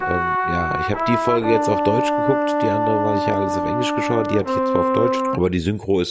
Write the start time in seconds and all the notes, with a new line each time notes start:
0.00 F#4
0.94 E4
1.41 D4
4.44 C4